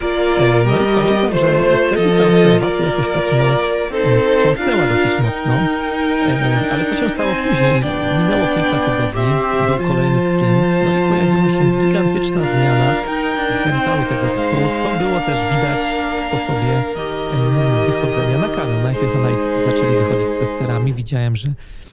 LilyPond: <<
  \new Staff \with { instrumentName = "violin" } { \time 4/4 \tempo 4 = 92 d''4 dis''4 c''4 dis''4 | d''2 c''4 f''4 | g''2. gis''4 | g''2 e''4 a''4~ |
a''2. f''4 | g''2 f''2~ | f''2 dis''2~ | dis''4 c''2. | }
  \new Staff \with { instrumentName = "violin" } { \time 4/4 ais'2 c''4 a'4 | ais'2 a'4 ais'4~ | ais'2. c''4 | d''2 c''2~ |
c''2. ais'4~ | ais'4 c''2 ais'4~ | ais'1~ | ais'4 gis'2. | }
  \new Staff \with { instrumentName = "viola" } { \time 4/4 f'4 g'4 f'2~ | f'2 dis'4 f'4 | dis'1 | d'2 g'4 f'4~ |
f'1 | dis'2. d'4~ | d'2 g'2~ | g'4 dis'2. | }
  \new Staff \with { instrumentName = "cello" } { \time 4/4 ais4 g4 a4 f4 | ais2 c'4 d'4 | dis'2 d'4 c'4 | b2 c'4 f4~ |
f2. d'4 | dis'8 d'8 c'8 ais8 gis4 ais4~ | ais2 dis2~ | dis4 gis2. | }
>>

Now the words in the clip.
E, no i pamiętam, że wtedy ta obserwacja jakoś tak mną e, wstrząsnęła dosyć mocno. E, ale co się stało później? Minęło kilka tygodni, był kolejny sprint, no i pojawiła się gigantyczna zmiana w mentalu tego zespołu, co było też widać w sposobie wychodzenia na kawę. Najpierw analitycy zaczęli wychodzić z testerami, widziałem, że